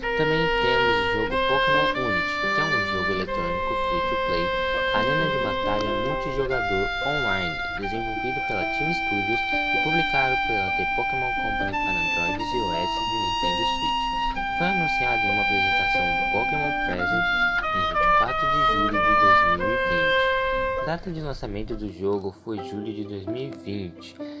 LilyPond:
\new Staff \with { instrumentName = "oboe" } { \time 4/4 \tempo 4 = 92 ais'2 c''4 d''4~ | d''4 c''2.~ | c''2 f''2 | g''1~ |
g''2 a''4 ais''4~ | ais''2 g''2~ | g''2 f''4 dis''8 d''8 | dis''4 d''4 c''2 | }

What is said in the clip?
também temos o jogo Pokémon Unity, que é um jogo eletrônico free-to-play, arena de batalha multijogador online, desenvolvido pela Team Studios e publicado pela The Pokémon Company para Android, iOS e Nintendo Switch. Foi anunciado em uma apresentação Pokémon Present em 24 de julho de 2020. Data de lançamento do jogo foi julho de 2020,